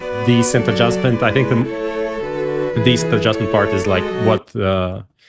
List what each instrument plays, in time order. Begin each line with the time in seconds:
0.00 cello B3, viola F#4, violin B4 D5
0.53 cello F#3, violin A4
1.09 cello G#3, viola E4, violin B4
1.63 cello A3, violin A4 C#5
2.21 cello D3, viola F#4, violin B4
2.73 cello E3, viola E4, violin G#4
3.31 cello A3, violin A4 C#5
3.85 cello G#3, viola F#4, violin D#5
4.11 cello F#3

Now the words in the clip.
decent adjustment. I think the the decent adjustment part is like what uh,